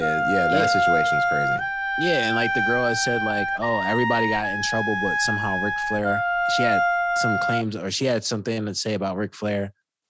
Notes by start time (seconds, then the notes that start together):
0.00 F5
1.58 G5
3.61 A#5
4.41 G#5
6.03 F5